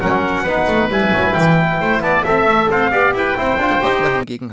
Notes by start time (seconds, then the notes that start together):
0.00 F#3 C#4 A#4 F#5
0.42 B3 D#4 B4
0.67 A3
0.89 G3 E4 G#5
1.13 F#3
1.33 E3 G5
1.80 A3 C5
2.00 B3 D5 A5
2.23 C4 A4 E5
2.45 A3
2.70 C4 C5 F5
2.90 B3 G4 D5
3.13 E4 B4 G5
3.35 C4 E4 C5
3.57 D4 F4
3.82 D#4 G4